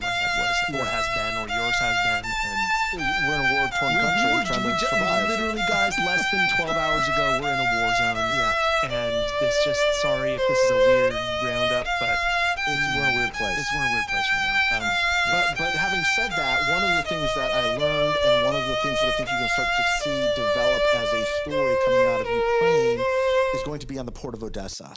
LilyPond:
\new Staff \with { instrumentName = "violin" } { \time 4/4 \tempo 4 = 81 f''4 e''4 f''4 a''4 | g''4 f''4 e''4. f''8 | g''4 e''4 f''4 e''4 | d''2 c''4 dis''4 |
f''4 g''4 gis''4 g''4 | f''4 g''4 f''4 dis''4 | d''4 dis''4 f''4 d''4~ | d''4 c''4 ais'4 c''4 | }